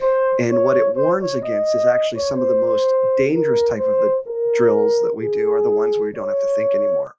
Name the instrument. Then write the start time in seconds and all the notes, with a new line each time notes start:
horn
0.00 C5
0.49 C#5
0.95 C5
1.19 C#5
1.42 D#5
2.14 C#5
2.36 C5
3.33 A#4
3.76 C5
4.26 A#4
5.18 G#4
6.14 C#5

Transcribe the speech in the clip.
And what it warns against is actually some of the most dangerous type of the drills that we do are the ones where we don't have to think anymore.